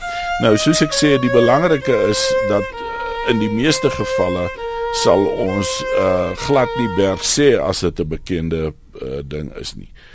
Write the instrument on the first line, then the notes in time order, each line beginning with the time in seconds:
violin
0.00 F5
0.45 D#5
0.90 C#5
1.81 C5
2.71 A#4
3.65 C5
4.56 A#4
5.46 C5
6.36 A#4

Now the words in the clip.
Nou soos ek sê die belangrike is dat uh, in die meeste gevalle sal ons uh, glad nie berg sê as dit 'n bekende uh, ding is nie.